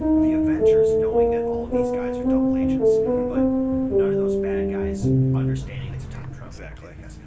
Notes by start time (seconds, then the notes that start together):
0.00 D#4
0.58 A3
1.11 A#3
1.71 B3
2.24 C4
2.79 A3
3.05 B3
3.34 C4
3.90 G3
5.02 C3